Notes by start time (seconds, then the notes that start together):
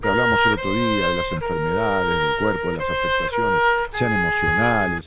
0.02 A#4
0.57 C5
1.40 A#4
2.79 C5
3.31 A#4
3.92 G#4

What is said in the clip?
que hablamos el otro día, de las enfermedades, del cuerpo, de las afectaciones, sean emocionales,